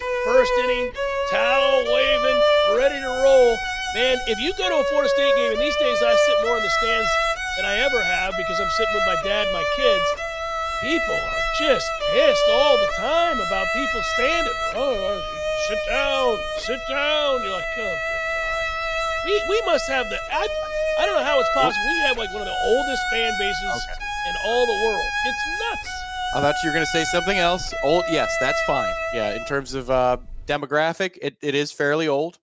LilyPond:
\new Staff \with { instrumentName = "violin" } { \time 4/4 \tempo 4 = 65 b'4 cis''4 d''4 fis''4~ | fis''4 cis''4 d''4 e''4 | fis''4 e''4 d''4 e''4~ | e''4 d''4 e''2 |
dis''2 e''2~ | e''2 dis''4 e''8 gis''8 | fis''2 gis''2 | fis''2 e''2 | }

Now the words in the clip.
First inning, towel waving, ready to roll. Man, if you go to a Florida State game, and these days I sit more in the stands than I ever have because I'm sitting with my dad and my kids. People are just pissed all the time about people standing. Oh, sit down, sit down. You're like, oh, good God. We we must have the I I don't know how it's possible. We have like one of the oldest fan bases Okay. in all the world. It's nuts. I thought you were going to say something else. Old, yes, that's fine. Yeah, in terms of uh, demographic, it, it is fairly old.